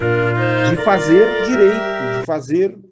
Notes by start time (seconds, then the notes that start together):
0.00 A#2 D4 F4 A#4
0.35 D#4 C5
0.75 A#3 F4 A#4 D5
1.12 A3
1.47 G3 G4 E5